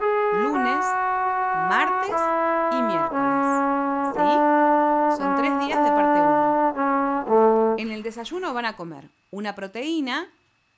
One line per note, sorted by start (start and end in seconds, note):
0.00 0.52 G#4
0.53 2.08 F#4
2.10 3.11 E4
3.11 4.14 C#4
4.15 5.18 D4
5.18 5.70 C#4
5.73 6.74 D4
6.74 7.26 C#4
7.27 7.79 A3